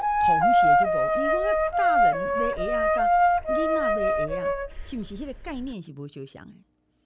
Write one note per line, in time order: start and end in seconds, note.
0.00 0.41 G#5
0.41 0.84 F5
0.84 1.69 D#5
1.71 2.12 F5
2.12 2.55 C#5
2.56 2.97 D#5
2.97 3.40 F5
3.44 4.27 D#5
4.27 4.70 C#5